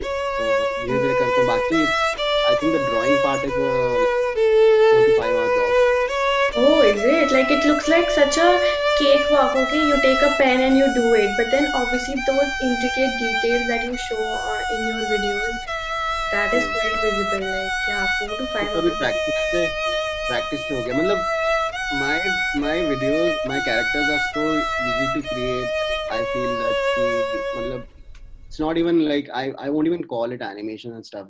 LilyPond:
\new Staff \with { instrumentName = "violin" } { \time 4/4 \tempo 4 = 69 cis''4 b'4 e''8 d''8 cis''4 | b'4 a'4 b'4 cis''8 d''8 | e''4 d''2 e''4 | fis''2 g''2 |
fis''2 e''2 | fis''4 dis''2. | e''4 fis''4 dis''4 fis''4 | e''4 dis''4 cis''2 | }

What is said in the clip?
तो धीरे धीरे करता हूँ। बाकी it's I think the drawing part is like four to five hour job Oh, is it? Like it looks like such a cakewalk. Okay, you take a pen and you do it. But then obviously those intricate details that you show uh, in your videos, that is hmm. quite visible. Like yeah, four to five hours. Practice se, practice se ho gaya. Matlab, my my videos, my characters are so easy to create. I feel that ki matlab, it's not even like I I won't even call it animation and stuff.